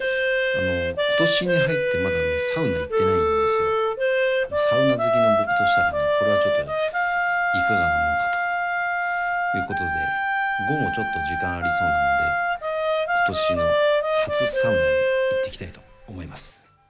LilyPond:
\new Staff \with { instrumentName = "clarinet" } { \time 4/4 \tempo 4 = 124 c''2 d''4 c''8 b'8~ | b'2 a'2~ | a'16 c''4 d''4 e''4 f''8.~ | f''16 d''4. dis''8 f''4.~ f''16~ |
f''1 | g''1 | f''2 dis''4 f''8 dis''8 | d''4 dis''8 d''8 c''2 | }